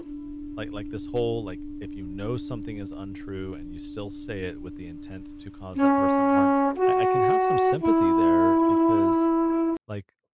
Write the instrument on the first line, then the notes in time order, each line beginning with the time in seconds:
saxophone
0.00 D4
5.73 C#4
6.75 F#4
7.77 E4